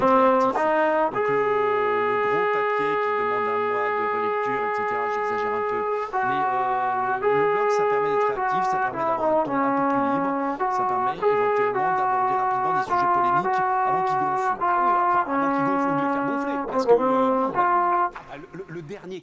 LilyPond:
\new Staff \with { instrumentName = "trombone" } { \time 4/4 \tempo 4 = 106 c'4 dis'4 gis'2~ | gis'1~ | gis'2~ gis'8. fis'4~ fis'16~ | fis'8. gis'2 fis'4 e'16~ |
e'16 dis'8 cis'2 fis'4 gis'16~ | gis'8. fis'2 f'4 fis'16~ | fis'4.~ fis'16 f'4~ f'16 cis'4~ | cis'4. c'16 ais16 c'4 f'4 | }